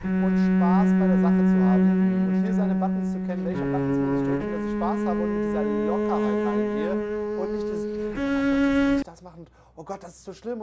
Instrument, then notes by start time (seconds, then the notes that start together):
cello
0.03 F#3
3.54 C#3
4.40 G#3
8.16 C#4